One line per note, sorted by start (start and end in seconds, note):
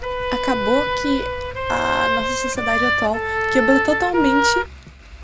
0.01 1.54 B4
1.54 2.56 C5
2.56 3.08 D5
3.12 4.12 A4
4.12 4.64 A#4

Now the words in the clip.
acabou que a nossa sociedade atual quebrou totalmente